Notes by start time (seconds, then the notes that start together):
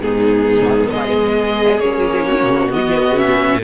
0.00 G#2 B3 D#4 G#4
0.90 G#3 G#4 D#5
1.79 A#3 C#4 C#5
2.25 F#4
2.68 B3 D#5
3.15 C#4 E5